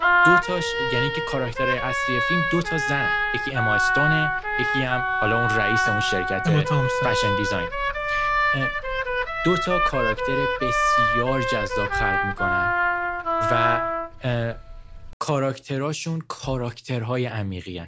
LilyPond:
\new Staff \with { instrumentName = "oboe" } { \time 4/4 \tempo 4 = 136 f'4 ais'2~ ais'8 c''8 | cis''2 gis'2 | fis'2 gis'4 fis'4~ | fis'2. b'4~ |
b'4. cis''8 d''2 | c''8 b'8 e''4 d''8 c''8 b'4 | d''4. c''4 b'8 g'4 | f'2 e'2 | }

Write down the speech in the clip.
دو تاش یعنی که کاراکتر اصلی فیلم دو تا زنن. یکی اما استونه یکی هم حالا اون رئیس اون شرکت fashion design. دو تا کاراکتر بسیار جذاب خلق می‌کنن و کاراکتراشون کاراکترهای عمیقی هن.